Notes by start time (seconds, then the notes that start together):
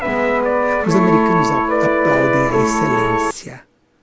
0.00 G#3 B3 B4 E5
0.44 D5
0.82 A3 E4 A4 C#5
1.68 B4 D5
2.08 G#3
2.51 A3 A4 C#5
2.92 G#3